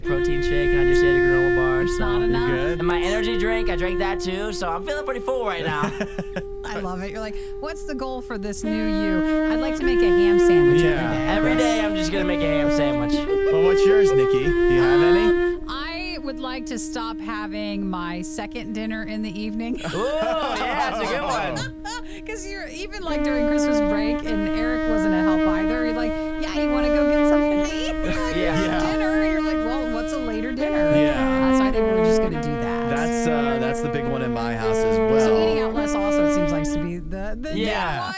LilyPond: \new Staff \with { instrumentName = "viola" } { \time 4/4 \tempo 4 = 52 f'1 | g'2.~ g'8 dis'8~ | dis'8 f'4 dis'4 d'4 g'8~ | g'8 f'4 dis'2~ dis'8~ |
dis'1 | d'4 dis'2 d'4 | dis'2~ dis'8 d'8 c'8 a8 | ais2 a4 d'4 | }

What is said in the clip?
protein shake and I just ate a granola bar. It's so. not You're good? And my energy drink, I drank that too. So I'm feeling pretty full right now. I love it. You're like, what's the goal for this new you? I'd like to make a ham sandwich Yeah. every day. Every day I'm just gonna make a ham sandwich. well, what's yours, Nikki? Do you have any? Um, I would like to stop having my second dinner in the evening. Oh, yeah, that's a good one. Because you're even like during Christmas break, and Eric wasn't a help either. You're like, yeah, you want to go get something to eat? You're like, Yeah. "We Yeah. have dinner, and you're like, well, what's a later dinner? Yeah. Uh, so I think we're just going to do that. That's uh that's the big one in my house as well. so eating out less also it seems like to be the the yeah.